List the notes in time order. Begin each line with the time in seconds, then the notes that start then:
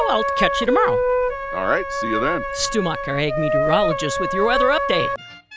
0.00 C#5
0.66 B4
1.29 C#5
3.26 D#5
3.90 C#5